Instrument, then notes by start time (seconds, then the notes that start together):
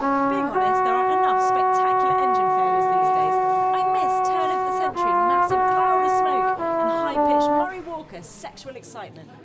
trombone
0.00 C#4
0.53 F#4
4.94 F4
5.49 F#4
6.58 E4
7.13 D4